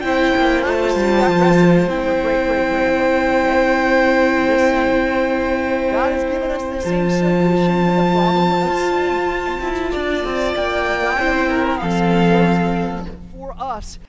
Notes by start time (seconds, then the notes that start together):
0.00 C4 E4 C5 G5
0.36 A#3
0.64 A3 F4 A5
0.95 G3
1.27 F3
1.87 C4 E4 G5
6.84 F3 F4 A5
8.67 F4
9.61 E4
9.91 D4 D5
10.23 C4
10.55 A#3 G5
11.17 C4 E4 C5
11.49 A#4
11.77 F3 C4 A4 F5